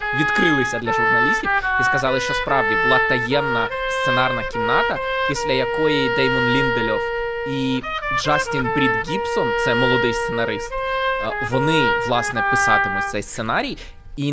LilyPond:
\new Staff \with { instrumentName = "oboe" } { \time 4/4 \tempo 4 = 146 gis'2 a'4. g'8 | fis'4 b'4 a'2 | ais'4 c''2 ais'4 | c''4 ais'2.~ |
ais'2. dis''8 d''8 | c''8 ais'8 a'4 ais'2~ | ais'2 c''4. gis'8 | ais'4. gis'8 g'2 | }